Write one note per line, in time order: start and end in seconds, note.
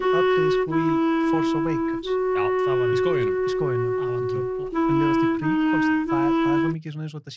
0.00 0.67 F#4
0.67 2.02 E4
2.02 4.72 F#4
4.72 5.39 E4
5.39 6.05 D#4
6.05 6.72 E4